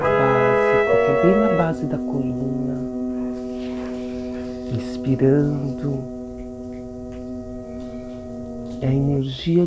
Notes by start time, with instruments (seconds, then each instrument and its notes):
0.00 tuba G#3, trombone G#4, horn B4, trumpet E5
0.85 tuba A#3, trombone F#4, horn C#5
1.67 tuba B3, horn B4, trumpet D#5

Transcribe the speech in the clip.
básico, que é bem na base da coluna inspirando é a energia